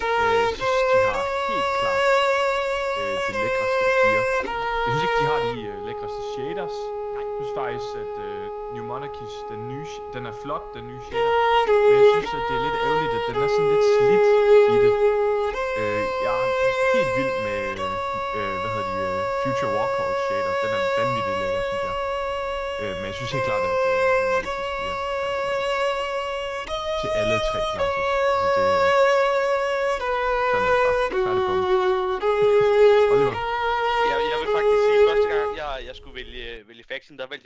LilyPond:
\new Staff \with { instrumentName = "violin" } { \time 4/4 \tempo 4 = 54 ais'8 c''8 cis''2 c''4 | ais'4 gis'2.~ | gis'2 ais'8 gis'8 ais'4 | gis'2 c''2 |
cis''1~ | cis''4 c''4 cis''2 | dis''4 cis''2 b'4 | fis'4 gis'4 ais'4 gis'4 | }